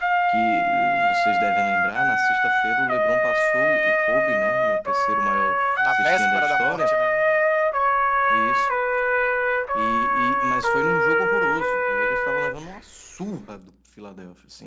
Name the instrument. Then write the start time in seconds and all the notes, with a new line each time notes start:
trumpet
0.00 F5
1.94 F#5
2.89 D#5
4.85 C#5
5.76 F#5
6.77 D#5
7.72 C#5
8.69 B4
9.67 C#5
10.63 A#4
11.60 B4